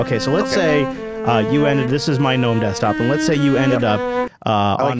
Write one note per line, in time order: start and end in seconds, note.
0.00 0.95 C4
0.96 1.89 A3
1.89 2.84 A#3
2.86 3.33 D#4
3.35 3.80 C#4
3.80 4.28 B3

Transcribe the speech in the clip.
Okay, so let's say uh, you ended. This is my GNOME desktop, and let's say you ended up uh, I like on.